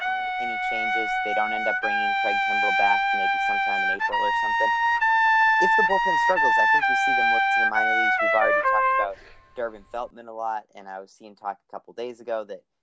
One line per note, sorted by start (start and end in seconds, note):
0.00 1.82 F#5
1.82 3.98 G5
3.99 4.10 A5
4.11 5.00 A#5
5.00 5.89 A5
5.89 6.35 A#5
6.35 6.80 A5
6.80 7.71 G5
7.74 8.18 F#5
8.18 8.40 E5
8.40 8.62 D5
8.63 9.09 C5